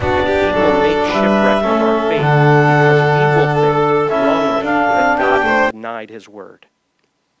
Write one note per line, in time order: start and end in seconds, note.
0.00 0.53 B3
0.00 1.62 D4
0.00 0.25 F#4
0.00 1.09 D5
0.25 0.53 G4
0.53 1.08 F#3
0.53 1.08 A4
1.09 1.64 G3
1.09 1.62 B4
1.09 2.21 E5
1.62 2.17 A3
1.62 2.17 C#4
1.62 5.17 A4
2.17 4.08 D3
2.17 4.09 D4
2.17 3.56 F#5
3.56 4.09 A4
4.09 4.61 C#4
4.09 4.63 E4
4.09 4.64 E5
4.61 4.89 D4
4.61 5.71 D4
4.61 5.17 F5
4.92 5.18 C4
5.17 5.42 B3
5.17 5.46 G4
5.17 5.71 G5
5.42 5.69 A3
5.42 5.71 C5